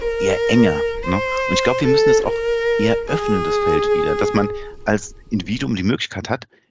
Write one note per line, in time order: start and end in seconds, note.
0.00 1.03 A#4
1.03 1.83 C5
1.83 2.24 A4
2.26 3.07 A#4
3.07 4.71 G#4